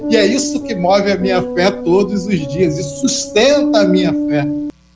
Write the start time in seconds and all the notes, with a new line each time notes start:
0.00 D4
0.59 C#4
1.20 B3
2.37 C#4
3.53 D4